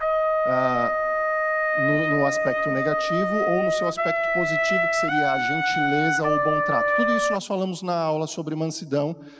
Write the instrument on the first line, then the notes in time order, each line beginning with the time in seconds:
trumpet
0.00 D#5
3.96 E5
5.08 F#5
6.23 D5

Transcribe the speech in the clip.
Ah, no, no, aspecto negativo ou no seu aspecto positivo, que seria a gentileza ou o bom trato. Tudo isso nós falamos na aula sobre mansidão,